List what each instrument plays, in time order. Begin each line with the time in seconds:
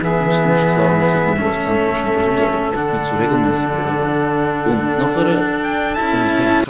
0.00 cello E3 B3, saxophone G#4, trumpet E5
1.36 cello A3 C#4, saxophone A4
2.74 cello D3 D4, trumpet F#5
5.28 cello D4
5.63 trumpet G5
5.94 cello C#4 E4, trumpet A5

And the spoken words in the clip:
austauschst, klar, wenn wir uns sehen, tauschen wir uns aus, aber nicht so regelmäßig, oder? voll. Und nachher, und mit denen